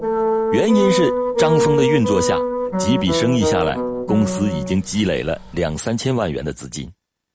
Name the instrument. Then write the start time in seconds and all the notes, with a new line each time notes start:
bassoon
0.00 A3
0.66 B3
1.34 A#3
2.01 B3
2.71 F#3
3.05 E3
3.38 D#3
3.71 B2
4.07 F#3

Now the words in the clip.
原因是张峰的运作下，几笔生意下来，公司已经积累了两三千万元的资金。